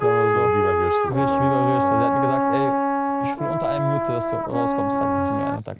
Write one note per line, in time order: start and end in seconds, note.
0.00 1.11 G#4
1.11 3.37 C#4
3.37 4.49 E4
4.49 5.59 C#4